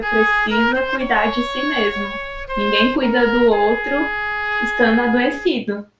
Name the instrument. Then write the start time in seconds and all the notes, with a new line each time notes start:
oboe
0.01 G#4
0.50 A#4
0.75 C5
0.99 C#5
2.48 C5
3.01 A#4
3.51 G#4